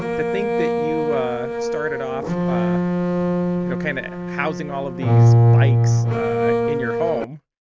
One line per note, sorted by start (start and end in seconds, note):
0.00 2.22 A#3
2.27 5.03 F3
5.03 6.11 A#2
6.11 7.22 A#3